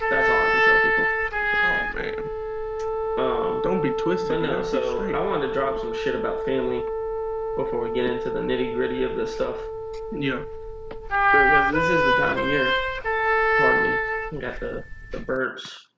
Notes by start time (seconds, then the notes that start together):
0.00 A4
1.31 G#4
1.94 A4
11.10 G4
11.73 B4
12.35 C5
13.04 A4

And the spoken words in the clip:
That's all I can tell people. oh man. Um, Don't be twisted. but no, so. I wanted to drop some shit about family before we get into the nitty gritty of this stuff Yeah. because this is the time of year. Pardon me. We got the the burps